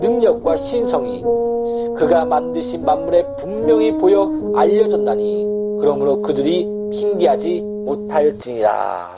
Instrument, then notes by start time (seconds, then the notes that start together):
tuba
0.00 A#3
0.44 C#4
0.80 B3
1.22 A#3
2.00 B3
2.82 C#4
3.62 D#4
4.40 G#3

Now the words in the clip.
능력과 신성이 그가 만드신 만물에 분명히 보여 알려졌나니 그러므로 그들이 핑계하지 못할지니라